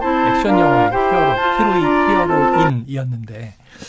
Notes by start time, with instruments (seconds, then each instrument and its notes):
0.00 bassoon C4, clarinet E4, oboe C5, flute A5
0.45 bassoon D4, clarinet F4, oboe A#4, flute F5
0.90 bassoon E4, clarinet G4, oboe C5, flute G5
1.36 bassoon F4, clarinet F4, flute A5
1.79 bassoon D4, oboe D5, flute A#5
2.28 bassoon C4, oboe A4, flute A5
2.52 oboe A#4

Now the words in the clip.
액션 영화의 히어로, 히로이 히어로인이었는데